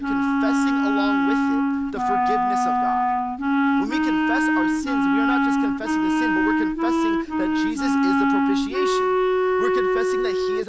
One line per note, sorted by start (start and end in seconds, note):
0.00 1.94 C#4
1.94 3.38 B3
3.38 3.86 C#4
3.87 4.82 D#4
4.82 5.79 C#4
5.82 6.75 D#4
6.75 7.23 E4
7.27 7.73 D#4
7.73 8.70 C#4
8.70 10.63 F#4